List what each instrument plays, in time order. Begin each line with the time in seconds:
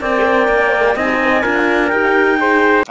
0.00 cello C4, horn A#4, trumpet D5, clarinet G5
0.48 cello A#3
0.95 cello C4, horn D#4, trumpet D#5, clarinet G#5
1.42 cello D4, horn F4, trumpet A#4
1.88 cello D#4, horn G4, clarinet G5
2.38 horn G#4, trumpet C5